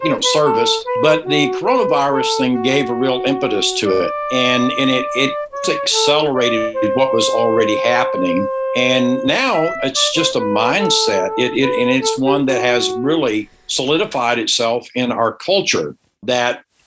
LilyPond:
\new Staff \with { instrumentName = "saxophone" } { \time 4/4 \tempo 4 = 145 c''8 b'8 a'4 b'4 fis'4 | b'4 a'4 fis'2~ | fis'4~ fis'16 d''2~ d''8.~ | d''4~ d''16 cis''4 a'4 d''8.~ |
d''16 c''2.~ c''8.~ | c''2. e''4 | d''8 c''8 b'4 a'2 | b'4 a'8 g'8 fis'2 | }